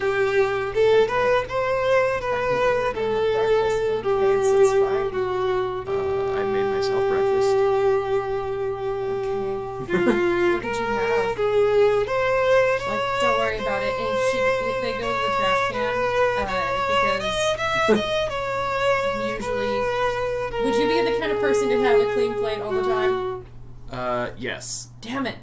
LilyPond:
\new Staff \with { instrumentName = "violin" } { \time 4/4 \tempo 4 = 82 g'4 a'8 b'8 c''4 b'4 | a'4. g'4. fis'4 | g'1~ | g'4. f'4 ais'4 gis'8~ |
gis'8 c''4 cis''4 c''4.~ | c''8 cis''4 b'4 cis''4 dis''8 | e''8 dis''8 cis''4. b'4. | ais'4 gis'2 fis'4 | }